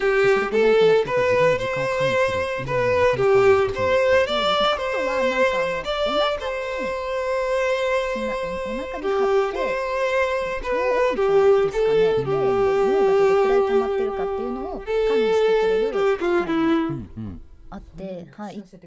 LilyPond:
\new Staff \with { instrumentName = "violin" } { \time 4/4 \tempo 4 = 113 g'4 a'4 b'4 c''4~ | c''4 b'4 g'4 c''4 | d''4 c''2 d''4 | c''1~ |
c''4 g'4 c''2 | b'4 g'4 a'4 g'4~ | g'1 | a'2 g'8 f'8 e'4 | }